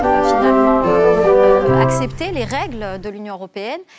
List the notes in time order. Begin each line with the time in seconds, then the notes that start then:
0.00 B3 D4 G4 G5
0.23 F5
0.40 C4 E5
0.83 F3 A4 D5
1.02 B3
1.12 A3
1.22 G3 B3 G4
1.61 C3 E4 C5